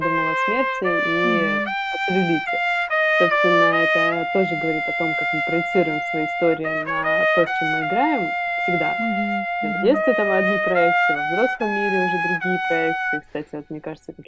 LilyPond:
\new Staff \with { instrumentName = "trumpet" } { \time 4/4 \tempo 4 = 145 c''2 d''2 | g''2 f''4 dis''4 | d''4 dis''4 f''2~ | f''1 |
dis''8 cis''8 dis''4 fis''4 f''4~ | f''1 | dis''2 f''4 fis''4 | gis''2 fis''2 | }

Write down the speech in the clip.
думала о смерти и Мгм. о целлюлите. Собственно, это тоже говорит о том, как мы проецируем свои истории на то, с чем мы играем всегда. Мгм. В детстве там одни проекции, во взрослом мире уже другие проекции. Кстати, вот мне кажется, как